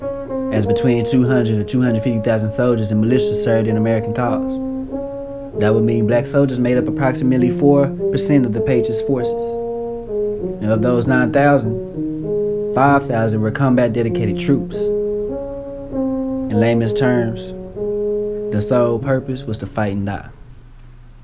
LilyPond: \new Staff \with { instrumentName = "tuba" } { \time 4/4 \tempo 4 = 98 cis'8 c'8 ais4 gis4 cis'4~ | cis'4 gis4 ais4 c'4 | cis'4 gis4 cis4 dis4 | f4 g4 a4 ais4~ |
ais8 gis8 fis8 f8 dis8 cis8 fis8 dis8 | gis4 cis2 f4 | gis4 cis'4 c'4 ais8 gis8 | fis4 gis2 cis4 | }